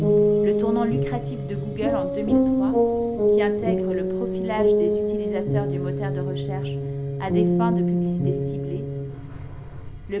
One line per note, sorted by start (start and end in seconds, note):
0.00 0.90 G#3
0.90 1.81 C#3
1.81 2.27 C#4
2.29 2.72 C4
2.72 3.17 A#3
3.17 3.62 G#3
3.65 4.56 F#3
4.56 5.46 G#3
5.46 7.28 C#3
7.29 8.19 F3
8.19 9.10 C#3